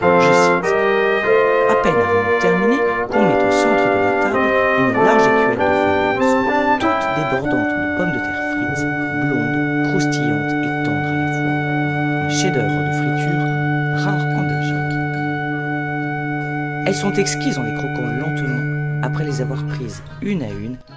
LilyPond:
<<
  \new Staff \with { instrumentName = "trumpet" } { \time 4/4 \tempo 4 = 97 f''4 dis''2 d''4~ | d''4 f''2 dis''4 | d''4 g''4 a''4 g''4 | fis''1~ |
fis''1~ | fis''1~ | fis''1~ | fis''1 | }
  \new Staff \with { instrumentName = "horn" } { \time 4/4 a'4 ais'4 c''4 ais'4~ | ais'4 g'2. | fis'4 g'2 a'4~ | a'1~ |
a'1~ | a'1~ | a'1~ | a'1 | }
  \new Staff \with { instrumentName = "trombone" } { \time 4/4 c'4 g'4 f'2~ | f'4 d'2 c'4 | a4 d'4 c'8 d'8 e'4 | d'1~ |
d'1~ | d'1~ | d'1~ | d'1 | }
  \new Staff \with { instrumentName = "tuba" } { \time 4/4 f4 g4 a4 ais4~ | ais4 b2 c'4~ | c'4 b4 c'4 cis'4 | d'2 d2~ |
d1~ | d1~ | d1~ | d1 | }
>>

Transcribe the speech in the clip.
Je cite à peine avons-nous terminé qu'on met au centre de la table une large écuelle de faïence, toute débordante de pommes de terre frites, blondes, croustillantes et tendres à la fois. Un chef-d'œuvre de friture rare en Belgique. Elles sont exquises en les croquant lentement après les avoir prises une à une,